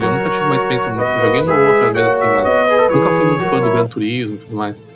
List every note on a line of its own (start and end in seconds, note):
0.00 0.98 F#3
0.00 1.43 F#4
0.00 0.95 A#4
0.00 0.96 C#5
0.95 1.20 B3
0.95 1.92 B4
0.95 1.46 D#5
1.20 1.44 A#3
1.47 1.94 G#3
1.47 1.95 G#4
1.47 1.93 E5
1.93 2.43 A#3
1.93 2.68 F#4
1.93 2.65 C#5
1.93 2.18 F#5
2.19 2.44 E5
2.44 2.89 B3
2.44 2.89 D#5
2.65 2.78 G#4
2.65 3.38 B4
2.78 2.90 A4
2.89 3.38 E3
2.89 3.39 G#4
2.89 3.86 C#5
3.39 3.86 F#3
3.39 3.61 F#4
3.39 3.86 A#4
3.61 3.86 E4